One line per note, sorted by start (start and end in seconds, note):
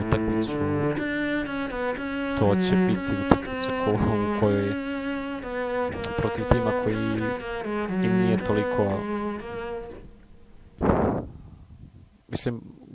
0.00 0.47 A2
0.47 0.96 D3
0.98 1.46 D4
1.46 1.70 C#4
1.70 1.95 B3
1.97 2.45 C#4
2.45 2.94 F#3
2.94 3.44 C#4
3.45 3.94 C4
3.94 4.43 G#3
4.43 5.42 C#4
5.42 5.92 B3
5.92 6.38 A#3
6.38 6.88 B3
6.93 7.18 C#4
7.18 7.40 B3
7.40 7.64 A#3
7.64 7.88 G#3
7.88 8.38 F#3
8.40 8.90 B3
8.91 9.40 G#3
9.40 9.89 A#3